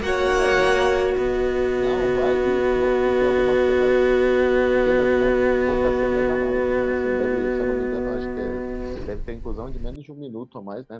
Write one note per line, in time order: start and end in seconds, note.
0.00 1.15 A#3
0.00 8.96 F#4
0.00 1.16 C#5
0.00 1.14 F#5
1.14 8.95 B3
1.14 8.95 B4
1.14 8.93 D#5